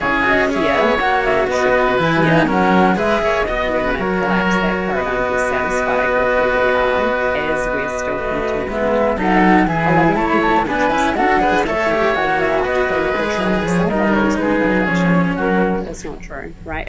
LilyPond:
<<
  \new Staff \with { instrumentName = "flute" } { \time 4/4 \tempo 4 = 121 cis''8 dis''8 e''4 fis''8 e''8 dis''4 | gis''4 fis''4 e''4 dis''4 | cis''2 dis''2~ | dis''1~ |
dis''4. e''4 fis''4 gis''8~ | gis''8 a''16 b''16 a''8 gis''4 fis''4 e''8~ | e''8 fis''8 e''8 dis''2 cis''8 | dis''8 cis''8 b'4 cis''4 ais'4 | }
  \new Staff \with { instrumentName = "oboe" } { \time 4/4 gis'4 cis''2 b'4~ | b'4 ais'4 b'8 cis''8 dis''8 b'8 | ais'2 b'2~ | b'1~ |
b'2~ b'8 a'4 gis'8~ | gis'8 cis''4 b'4 a'8 b'8 cis''8~ | cis''4. b'2~ b'8 | ais'4 gis'2 fis'4 | }
  \new Staff \with { instrumentName = "cello" } { \time 4/4 e'8 fis'8 gis'4 fis'2 | e'8 dis'8 cis'4 gis'4 fis'4~ | fis'1~ | fis'1~ |
fis'4. b4 dis'4 e'8~ | e'4. d'8 e'8 fis'8 gis'8 a'8 | g'8 fis'2 gis'4. | dis'2 cis'2 | }
  \new Staff \with { instrumentName = "cello" } { \time 4/4 cis'4. b8 ais4 b4 | e4 fis4 gis8 ais8 b4 | fis2 b2~ | b1~ |
b8 a4 gis4 fis4 e8~ | e8 a4 b8 cis'8 d'4 a8~ | a8 ais4 b8 ais8 gis8 fis8 f8 | g4 gis8 fis8 f4 fis4 | }
>>